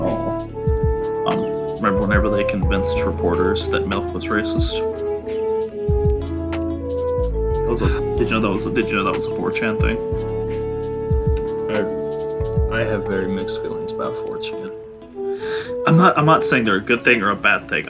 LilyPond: \new Staff \with { instrumentName = "horn" } { \time 4/4 \tempo 4 = 115 e'4 a'2~ a'8 b'8 | c''4 b'4 a'4 g'8 f'8 | e'4 a'8 gis'8 a'4 gis'4 | e'4 b'4 a'4 gis'4 |
a'1~ | a'1~ | a'1~ | a'4 g'8 a'8 b'4 a'4 | }